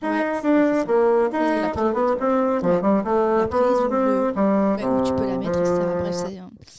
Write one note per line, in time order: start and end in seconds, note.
0.02 0.42 D#4
0.42 0.86 D4
0.86 1.30 A#3
1.32 1.75 D#4
1.75 1.93 A3
1.93 2.15 B3
2.20 2.62 C4
2.62 2.81 F3
2.81 3.03 G3
3.04 3.47 A3
3.50 3.89 B3
3.89 4.33 C4
4.35 4.78 G3
4.79 5.43 C3
5.43 6.30 F3